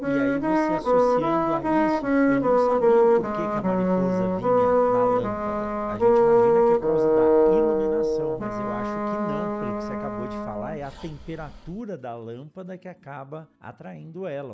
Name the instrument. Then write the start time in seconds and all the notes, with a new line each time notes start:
bassoon
0.00 C#4
0.41 D#4
0.84 B3
1.20 E4
1.63 D#4
2.01 C#4
2.41 B3
2.80 A#3
3.21 G#3
3.62 F#3
4.41 B3
5.22 G#3
5.99 A#3
6.81 D#3
8.39 G#3